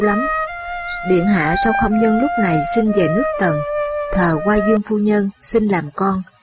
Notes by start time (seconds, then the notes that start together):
0.00 D#5
0.46 F5
1.42 G5
1.90 F5
2.85 D#5
3.32 D5
4.31 D#5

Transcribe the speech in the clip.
lắm. Điện hạ sao không nhân lúc này xin về nước Tần, thờ qua dương phu nhân xin làm con,